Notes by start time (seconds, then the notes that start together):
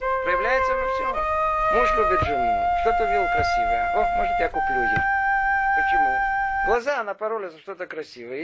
0.01 C5
1.13 D#5
2.23 F5
4.52 G5